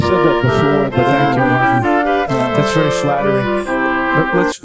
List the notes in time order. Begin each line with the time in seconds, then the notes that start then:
0.00 A#3 F4 A#4 D5
0.45 A3 G4 E5
0.68 G3
0.90 A3 F4 C5 F5
1.13 E4
1.35 B3 D4 G4 G5
1.58 C#4 E4
1.79 D4 F4 A4 F5
2.02 G4 B4
2.27 A3 A4 C5 E5
2.51 G3
2.72 F3 D5
3.16 G3 G4 B4
3.42 F4
3.64 C3 E4 G4 C5
4.08 C4
4.30 A#3 D4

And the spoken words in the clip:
said that before, but Thank anyway, you, Marvin. That's very flattering. But let's